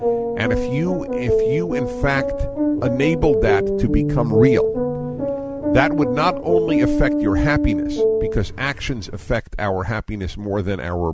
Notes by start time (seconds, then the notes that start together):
0.00 A#3
0.43 B3
0.86 C#4
1.07 B3
1.26 A3
1.69 B3
2.15 C#4
2.56 D4
2.81 C#4
3.00 B3
3.22 A3
3.45 G3
3.86 D3
4.31 A3
4.74 B3
5.18 C#4
5.62 D4
6.01 B3
6.21 C#4
6.47 A3
6.66 D4
7.96 A3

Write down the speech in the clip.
And if you, if you in fact enabled that to become real, that would not only affect your happiness, because actions affect our happiness more than our